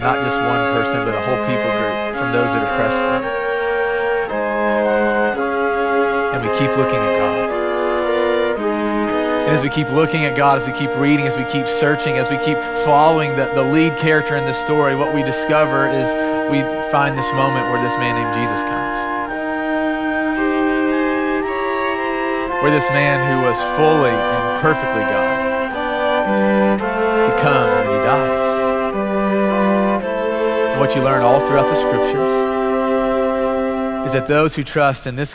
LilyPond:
<<
  \new Staff \with { instrumentName = "clarinet" } { \time 4/4 \tempo 4 = 56 f''4 dis''4 f''4 g''4 | gis''8 fis''8 f''4 dis''4 d''4 | dis''4 f''2.~ | f''2 g''2 |
ais''4 gis''4 g''4. gis''8 | ais''4 a''4 g''2~ | g''4 f''4 e''4 d''4 | c''4 d''4 e''2 | }
  \new Staff \with { instrumentName = "violin" } { \time 4/4 cis''4 c''4 cis''2 | c''4 gis'4 c''4 f'4 | dis'4 ais'2.~ | ais'1~ |
ais'2. c''4 | cis''8 c''4. d''4 c''4 | d''8 b'8 c''2 b'4 | a'4 g'2. | }
  \new Staff \with { instrumentName = "trombone" } { \time 4/4 gis'2. ais'4 | dis'4 cis'4 gis'4. ais'8 | gis'4 d'2.~ | d'2 dis'2 |
f'2 dis'4 g'4~ | g'4 f'2 e'4 | d'4 a'4 g'4. f'8 | e'4 d'4 c'2 | }
  \new Staff \with { instrumentName = "cello" } { \time 4/4 cis'4 gis4 cis'8 c'8 ais4 | gis4 cis'4 c'4 b4 | gis8 b8 ais2.~ | ais2 dis'2 |
d'2 dis'2 | e'4 f'4 b4 c'4 | b8 g8 a8 b8 c'4 g4 | a4 b4 c'2 | }
>>